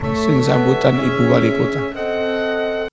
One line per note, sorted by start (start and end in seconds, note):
0.00 0.46 A3
0.00 0.96 A4
0.00 1.92 C#5
0.00 1.95 E5
0.46 0.95 B3
0.96 1.93 C#4
0.96 1.93 G#4
1.93 2.89 C4
1.93 2.89 A4
1.93 2.89 D#5
1.93 2.89 F#5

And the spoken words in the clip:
sing sambutan Ibu Wali Kota.